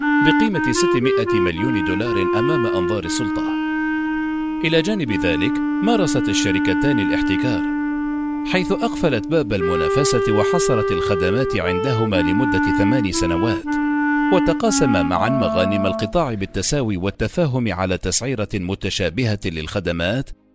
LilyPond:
\new Staff \with { instrumentName = "clarinet" } { \time 4/4 \tempo 4 = 119 d'4 dis'8 f'8 g'8 f'8 dis'4 | f'2 dis'2~ | dis'2 d'2~ | d'1~ |
d'2. g'4~ | g'2. a'4 | d'2 e'4 d'4~ | d'4 cis'4 a2 | }